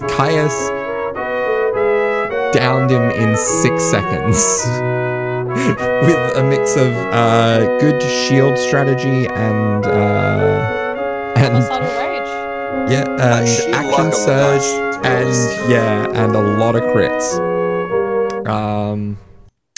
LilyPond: <<
  \new Staff \with { instrumentName = "trumpet" } { \time 4/4 \tempo 4 = 104 cis''2 dis''4 e''4 | fis''8 e''8 dis''4 cis''2 | b'4. cis''8 dis''4 e''4~ | e''4 dis''2.~ |
dis''4 f''4 fis''4 f''4~ | f''2. fis''4~ | fis''4 f''4 dis''2 | cis''4 dis''4 cis''2 | }
  \new Staff \with { instrumentName = "horn" } { \time 4/4 gis'4. ais'8 b'2 | cis''4. b'4. ais'4 | fis'2 b'2 | ais'4 fis'2. |
b'2 cis''2~ | cis''1 | c''4 gis'4 ais'4 gis'8 fis'8~ | fis'8 e'8 dis'4 gis'4 ais'4 | }
  \new Staff \with { instrumentName = "trombone" } { \time 4/4 e'2 fis'4 gis'4 | fis'4. gis'16 a'16 gis'4 fis'8 e'8 | dis'4. e'8 fis'4 gis'4 | cis'4 b2. |
fis'4 gis'4 a'4 gis'4~ | gis'2. ais'4 | dis'4 cis'2 c'4 | cis'4 b2 ais4 | }
  \new Staff \with { instrumentName = "tuba" } { \time 4/4 cis4 cis'4 b8 a8 gis4 | ais4 b4 e4 fis4 | b,2 b8 ais8 gis4 | fis4 b2.~ |
b4 gis4 a8 b8 cis'4~ | cis'2 c'4 ais4 | gis4 cis'4 g4 gis4 | ais4 b4 f4 g4 | }
>>